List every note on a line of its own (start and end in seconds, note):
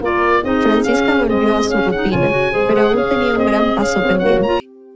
0.00 0.42 A#3
0.00 0.43 F4
0.00 0.42 A#4
0.00 0.44 D5
0.43 0.85 C4
0.43 0.85 D#4
0.43 2.13 G#4
0.43 0.83 D#5
0.83 1.27 C#4
0.83 1.29 C#4
0.83 1.25 F5
1.28 1.70 G#3
1.28 1.67 C4
1.28 1.70 D#5
1.67 2.09 C#4
1.67 1.91 C#4
1.67 1.91 F5
1.91 2.10 D#4
1.91 2.11 F#5
2.10 2.53 C#3
2.10 2.30 F4
2.10 2.51 C#5
2.10 2.74 G#5
2.30 2.51 F#4
2.51 2.94 G#3
2.51 4.19 G#4
2.51 2.93 C5
2.75 2.96 F#5
2.94 3.36 C#4
2.94 3.34 C#5
2.94 3.38 F5
3.34 3.78 C4
3.34 3.76 D#5
3.34 3.80 D#5
3.78 3.99 C#4
3.78 4.60 C#5
3.78 4.18 F5
4.02 4.21 C4
4.18 4.60 A#3
4.18 4.43 F#4
4.18 4.39 F#5
4.42 4.60 F4
4.42 4.60 A#5